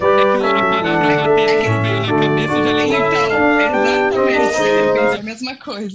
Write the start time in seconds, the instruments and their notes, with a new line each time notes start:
0.00 tuba G3, trombone G4, horn B4, trumpet D5
0.40 trombone C#4, horn A4, trumpet E5
0.60 tuba F#3
0.81 tuba E3, trombone D4, trumpet F#5
1.01 tuba D3
1.23 tuba A3, trumpet E5
1.65 tuba A2, trombone C#4
1.87 horn G4
2.05 tuba D3, trombone A3, horn F#4, trumpet D5
2.47 tuba D4, trombone F#4, horn A4
2.89 tuba C#4, trombone E4, trumpet E5
3.29 trombone D4, tuba D4, trumpet F5
3.71 tuba B3, horn G4, trumpet G5
4.14 trombone C4, tuba C4, trumpet D#5
4.32 tuba A#3, trombone D4
4.54 tuba G#3, trombone D#4, horn C5
4.96 trumpet F5